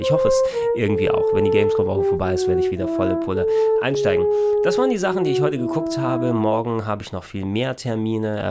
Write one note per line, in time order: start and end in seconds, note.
0.00 0.52 C5
0.52 0.80 A#4
0.84 1.92 A4
1.92 2.20 G4
2.21 2.75 F#4
2.75 3.30 E4
3.32 3.85 A4
3.85 4.96 G#4
4.99 5.55 F#4
5.55 6.66 E4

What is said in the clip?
Ich hoffe es irgendwie auch. Wenn die Gamescom-Woche vorbei ist, werde ich wieder volle Pulle einsteigen. Das waren die Sachen, die ich heute geguckt habe. Morgen habe ich noch viel mehr Termine.